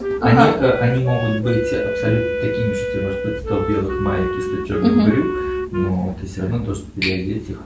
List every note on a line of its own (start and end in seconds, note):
0.00 0.20 G4
0.20 0.58 A4
0.58 0.99 B4
1.03 1.43 C#5
1.43 3.43 B4
3.43 3.84 A4
3.86 4.67 F#4
4.69 5.06 G#4
5.06 5.67 F#4
5.70 5.91 F4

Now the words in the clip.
Они, Ага. э, они могут быть абсолютно такими, что ты можешь быть 100 белых маек и 100 черных Мгм. брюк, но ты все равно должен переодеть их.